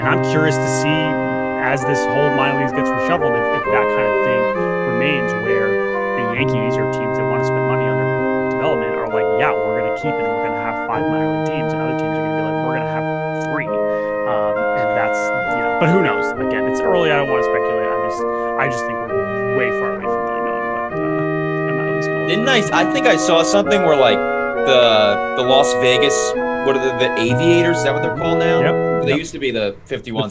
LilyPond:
<<
  \new Staff \with { instrumentName = "trumpet" } { \time 4/4 \tempo 4 = 66 c''2 d''4 dis''8 d''8 | c''4 d''2 c''4~ | c''2 f''2 | g''2. dis''4 |
f''2 dis''2 | d''4 dis''4 d''4 dis''4~ | dis''2 f''4 fis''4 | dis''4 gis''4 fis''4 e''4 | }
  \new Staff \with { instrumentName = "horn" } { \time 4/4 g'1 | c''2 b'4 g'4~ | g'2 c''4 ais'4~ | ais'2. c''4~ |
c''4 ais'8 gis'8 g'4 c''4 | ais'1~ | ais'4. c''8 cis''2 | b'2~ b'8 a'8 gis'4 | }
  \new Staff \with { instrumentName = "trombone" } { \time 4/4 dis'2 d'4 c'8 d'8 | dis'4 gis'4 g'8 f'8 dis'4~ | dis'2. d'4 | dis'1~ |
dis'4 d'4 dis'4 f'4~ | f'4 g'4 f'4 g'4~ | g'4 fis'4 gis'4 fis'4~ | fis'4 e'4 dis'4 b4 | }
  \new Staff \with { instrumentName = "tuba" } { \time 4/4 c4 c'4 b4 c'8 ais8 | gis8 g8 f4 g4 c4~ | c4 c'8 ais8 a4 ais4 | dis2. gis4~ |
gis4 ais4 c'8 ais8 a4 | ais4 g4 ais4 dis4~ | dis4 dis'4 cis'8 b8 ais4 | b8 a8 b4 b,4 e4 | }
>>